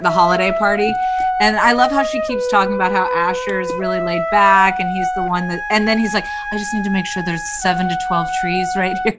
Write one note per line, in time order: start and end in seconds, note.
0.00 0.76 E5
0.76 1.52 F#5
1.53 2.29 D#5
2.29 3.80 B4
3.80 4.53 E5
4.53 5.29 F#5
5.31 7.59 G#5
7.59 9.11 F#5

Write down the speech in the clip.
the holiday party? And I love how she keeps talking about how Asher is really laid back and he's the one that and then he's like, I just need to make sure there's 7 to 12 trees right here